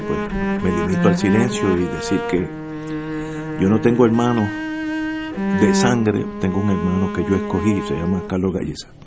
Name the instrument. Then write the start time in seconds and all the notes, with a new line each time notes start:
cello
0.00 G#3
0.31 G3
0.60 G#3
0.90 F3
1.18 G3
1.48 G#3
1.77 A#3
2.37 D#3
4.13 D#4
5.35 G3
5.92 G#3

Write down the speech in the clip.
pues me limito al silencio y decir que yo no tengo hermanos de sangre, tengo un hermano que yo escogí, se llama Carlos